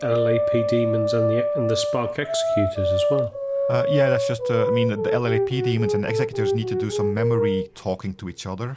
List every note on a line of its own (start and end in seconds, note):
0.00 2.20 D5
2.21 2.75 E5
2.75 3.30 D5
3.32 4.38 C#5
4.38 4.93 B4
4.94 5.22 A4
5.24 5.49 G4
5.49 5.76 F#4
5.76 6.03 G#4
6.04 6.31 A4
6.32 6.60 G4
6.61 6.88 F#4
6.88 7.15 G#4
7.15 7.70 A#4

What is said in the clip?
LLAP daemons and the and the Spark executors as well. Uh, yeah, that's just. Uh, I mean, the LLAP daemons and the executors need to do some memory talking to each other,